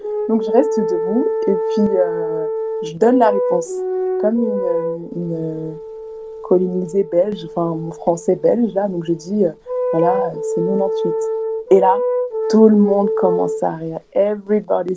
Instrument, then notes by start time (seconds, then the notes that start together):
horn
0.00 G#4
0.29 A4
3.00 B4
3.65 F#4
4.34 B4
4.99 A4
9.65 B4
10.32 A4
11.66 B4
12.31 A4
12.66 G#4
12.99 A4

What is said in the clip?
Donc je reste debout et puis euh, je donne la réponse comme une, une colonisé belge, enfin mon français belge là, donc je dis euh, voilà, c'est 98. Et là, tout le monde commence à rire. Everybody